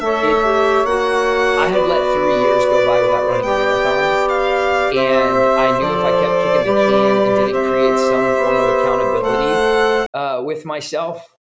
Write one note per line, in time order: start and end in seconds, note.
0.00 0.84 A3
0.00 0.44 A4
0.00 1.71 C#5
0.00 0.86 E5
0.44 0.87 G4
0.84 1.70 A#3
0.84 3.44 F#4
0.84 1.71 F#5
1.70 4.92 B3
1.70 3.21 B4
1.70 3.42 D5
3.23 3.44 C5
3.42 5.79 G4
3.42 4.94 D5
3.42 4.28 G5
4.28 4.92 F5
4.93 5.78 C4
4.93 6.65 C5
4.93 5.81 E5
5.79 6.65 F3
5.79 6.63 A4
5.79 7.52 D5
6.63 7.50 G3
6.63 9.21 G4
6.63 7.51 B4
7.50 8.36 C4
7.50 10.06 C5
7.50 9.23 E5
8.37 9.21 B3
9.21 10.06 A3
9.21 10.06 A4
9.21 10.06 F#5